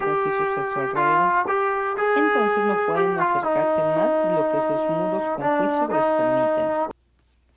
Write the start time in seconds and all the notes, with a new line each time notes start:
0.00 G4
0.96 F4
1.47 G4
1.97 G#4
2.95 G4
3.19 F4
3.43 D#4
5.40 D4
5.90 D#4